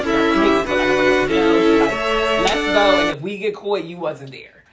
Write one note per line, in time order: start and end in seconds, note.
0.00 0.62 C#4
0.00 0.65 E4
0.00 0.35 A4
0.06 0.66 E5
0.35 0.66 G4
0.65 1.27 D4
0.65 1.30 F#4
0.65 1.26 B4
0.65 1.28 F#5
1.27 1.89 C#4
1.27 1.89 E4
1.27 1.89 A4
1.27 2.50 E5
1.89 2.51 A3
1.89 3.13 A4
1.89 2.51 C#5
2.50 3.14 D4
2.50 3.14 D5
2.50 3.12 F#5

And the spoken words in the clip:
She not gonna make me feel like I'm gonna go to jail. She like, let's go. And if we get caught, you wasn't there.